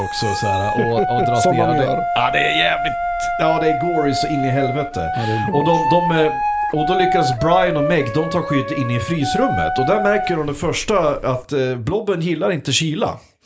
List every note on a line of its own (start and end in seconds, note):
0.00 0.92 G#5
0.93 1.22 F#5
1.22 1.52 F5
1.52 1.83 F#5
1.85 4.91 F5
4.91 5.19 F#5
5.19 5.50 G#5
5.50 6.10 A5
6.10 6.72 G#5
6.73 7.35 F#5
7.37 7.64 E5
7.64 7.95 D5
7.96 9.18 C#5
9.18 10.41 F#5